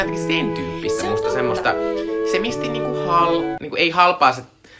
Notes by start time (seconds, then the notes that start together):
0.00 E3 E4 G#4 B4
0.82 A3 A4 C#5
1.21 G#3 F#4 D5
1.46 F#3
1.63 G#3 E4 B4 E5
1.94 D5
2.05 A3 A4 C#5
2.45 D3 F#4 D5
3.17 C#4 E4 E5
3.39 F#5